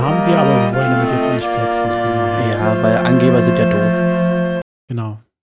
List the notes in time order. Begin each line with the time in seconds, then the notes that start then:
0.00 A#3 A#4 D#5
0.07 G3
0.71 A3 C4 F4 F5
1.05 D#5
1.38 A#3 D5
1.89 A#2
2.59 F3 A3 C5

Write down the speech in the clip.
haben wir, aber wir wollen damit jetzt auch nicht flexen, von daher. Ja, weil Angeber sind ja doof. Genau.